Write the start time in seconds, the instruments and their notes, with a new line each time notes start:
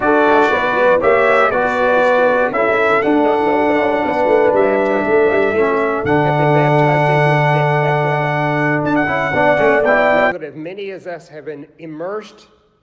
0.00 tuba D4, trombone F#4, horn A4, trumpet D5
0.50 tuba B3, horn B4
0.99 tuba A#3, trombone G4, horn C#5, trumpet E5
1.50 tuba B3, trombone F#4, horn B4, trumpet D5
2.51 tuba C#4, trombone E4, horn A4, trumpet E5
3.02 trombone D4, tuba D4, trumpet F#5
3.78 tuba C#4
4.05 tuba B3, horn B4
4.26 tuba A3
4.52 tuba G3, trumpet E5
5.05 tuba A3, horn A4
5.31 tuba G3
5.52 tuba A3, trombone C#4
6.04 tuba D3, trombone D4, trumpet F#5
8.83 tuba D4, trumpet A5
8.95 trumpet F#5
9.07 tuba C#4, trombone E4
9.33 tuba B3, trombone D4, horn D5
9.56 tuba A3, trombone C#4
9.83 tuba B3, trombone E4, trumpet G5